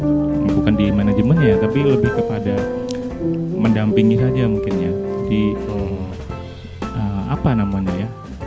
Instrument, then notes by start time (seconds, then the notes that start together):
tuba
0.00 D4
0.71 C#4
1.05 B3
1.41 A3
1.78 G#3
2.13 A#3
2.45 B3
3.19 E3
3.50 F#3
3.89 G3